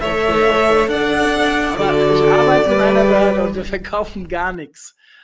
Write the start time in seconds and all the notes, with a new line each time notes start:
0.00 A3 A4 C#5 E5
0.87 D4 D5 F#5
1.76 D3 F#4 A4 D5
2.65 G3 G4 B4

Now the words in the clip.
komme ich mir ja auch vor, als wäre ich in der Behörde. Aber ich arbeite in einer Behörde und wir verkaufen gar nichts.